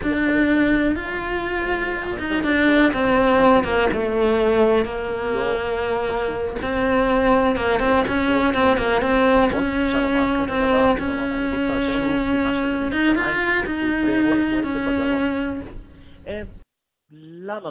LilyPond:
\new Staff \with { instrumentName = "cello" } { \time 4/4 \tempo 4 = 123 d'2 f'2~ | f'8 dis'8 d'4 c'4. ais8 | a2 ais2~ | ais4. c'2 ais8 |
c'8 cis'4 c'8 ais8 c'4 cis'8~ | cis'4. c'4 cis'4.~ | cis'2~ cis'8 dis'8 f'4 | dis'2 cis'2 | }